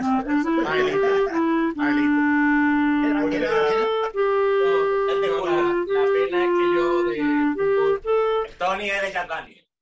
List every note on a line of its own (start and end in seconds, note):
0.00 0.22 C4
0.25 0.43 D4
0.43 0.65 E4
0.68 0.89 F#4
0.89 1.29 G4
1.29 1.72 E4
1.75 3.46 D4
3.46 4.11 A4
4.13 5.43 G4
5.43 5.86 F4
5.86 6.29 G4
6.29 7.15 F4
7.15 7.55 D4
7.55 7.98 G4
8.03 8.47 A4